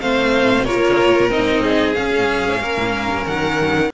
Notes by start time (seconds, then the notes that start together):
0.00 A3 C4 C5 F5
0.64 A#3 F4 A#4 C#5
1.28 C4 D#4 D#5
1.62 G#4
1.94 C#4 F5
2.60 A#3 A#4
3.25 D#3 F#5